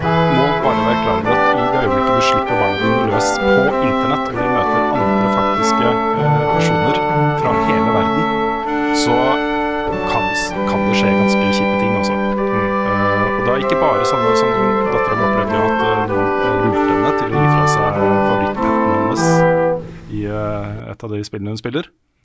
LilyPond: <<
  \new Staff \with { instrumentName = "oboe" } { \time 4/4 \tempo 4 = 97 b'4 c''4 d''8 e''16 f''16 e''4 | g''4 f''4 e''4 d''4 | e''2 fis''2 | e''2 fis''2 |
a''4 g''2. | d''2 e''2 | d''4 c''4 b'4 a'4 | d''4 b'4 a'4 g'4 | }
  \new Staff \with { instrumentName = "saxophone" } { \time 4/4 gis'4 a'4 g'2~ | g'2. fis'4 | b'4 a'2.~ | a'1~ |
a'4 b'2.~ | b'2 c''2~ | c''8 b'8 a'4 d'2 | a'4 g'4 e'2 | }
  \new Staff \with { instrumentName = "trombone" } { \time 4/4 e'2 d'4 c'4 | d'8 c'8 d'8 b8 c'4 d'4~ | d'4 cis'4 d'2 | cis'2 d'2~ |
d'1 | g'2. a'4~ | a'8 e'4 fis'8 g'2 | fis'4 d'4 c'4 b4 | }
  \new Staff \with { instrumentName = "double bass" } { \time 4/4 e4 a4 b4 c'4 | b8 a8 b8 g8 c'4 b8 a8 | g4 a4 d8 e8 fis8 d8 | a2 d'2 |
fis4 g2.~ | g2 c'8 b8 a8 g8 | fis8 g8 a4 b8 c'8 d'4 | d4 g4 a4 e4 | }
>>